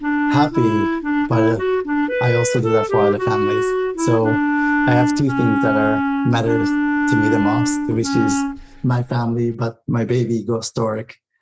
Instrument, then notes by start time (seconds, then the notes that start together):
clarinet
0.00 D4
0.51 E4
1.01 D4
1.28 E4
1.56 F#4
1.84 D4
2.08 B4
2.62 A4
2.88 G4
3.16 F#4
3.94 E4
4.21 D4
5.24 C#4
6.43 D4
8.00 C#4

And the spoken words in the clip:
happy but uh, I also do that for other families. So I have two things that are matter to me the most, which is my family, but my baby GoStork